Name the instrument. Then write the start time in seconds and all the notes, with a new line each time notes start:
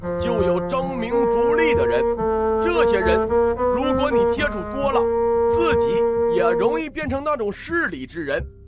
bassoon
0.01 F3
1.09 A#3
2.16 A3
2.73 A#3
2.99 A3
3.28 A#3
3.56 B3
3.81 C4
4.09 A#3
4.36 G#3
4.90 A#3